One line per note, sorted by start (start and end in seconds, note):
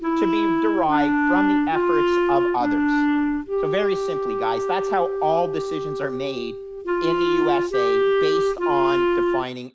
0.00 0.86 E4
0.86 1.71 D4
1.71 2.57 F4
2.58 3.44 D4
3.44 6.85 G4
6.85 7.69 F4
7.69 8.55 G4
8.58 9.43 F4